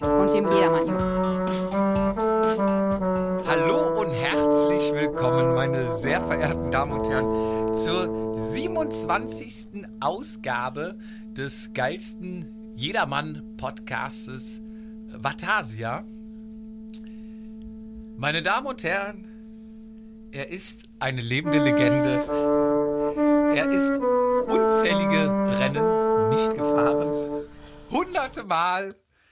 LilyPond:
\new Staff \with { instrumentName = "bassoon" } { \time 4/4 \tempo 4 = 70 d8 e8 fis4 g8 a8 g8 fis8 | e4 d4 e4 e,4 | a,2. a4~ | a1~ |
a1~ | a1~ | a4 d'4 d4 d'8 cis'8 | b8 a8 g4 a4 d4 | }